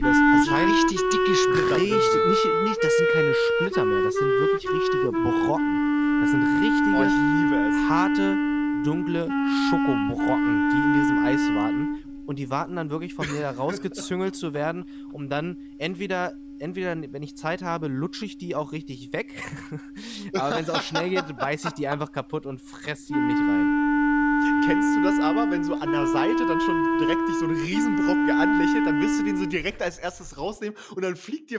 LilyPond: \new Staff \with { instrumentName = "clarinet" } { \time 4/4 \tempo 4 = 65 d'8 e'8 fis'4 a'4 ais'4 | fis'8 g'8 fis'8 e'8 d'2~ | d'2 cis'4 d'4~ | d'4 cis'2.~ |
cis'1~ | cis'1~ | cis'4 d'2. | e'2 d'2 | }